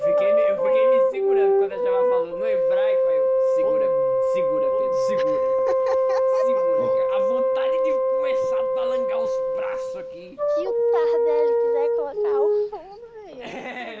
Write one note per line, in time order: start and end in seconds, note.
0.00 0.57 D5
0.57 1.12 C5
1.12 1.69 G4
1.70 2.28 B4
2.29 10.37 C5
10.37 10.65 D5
10.65 12.09 A#4
12.13 12.70 G#4